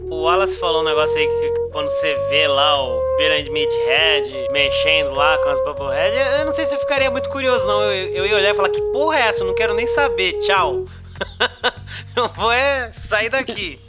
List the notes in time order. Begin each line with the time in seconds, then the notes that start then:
0.00 F#4
0.56 A#4
1.70 C#5
2.84 C5
3.44 A#4
3.99 G#4
4.31 C#5
5.13 C5
5.71 C#5
7.40 C5
7.99 G#4
9.15 A#4
10.29 G#4
10.59 F#4